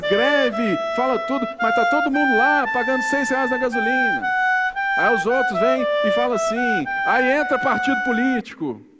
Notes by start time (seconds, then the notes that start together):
0.02 D5
0.51 E5
1.57 F5
2.12 G5
2.63 A5
3.71 G5
4.20 F#5
4.73 G5
5.28 F#5
5.53 E5
5.77 D5
6.30 E5
6.55 F#5
6.84 G5
7.37 F#5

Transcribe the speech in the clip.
greve, fala tudo, mas está todo mundo lá pagando seis reais na gasolina. Aí os outros vêm e falam assim, aí entra partido político,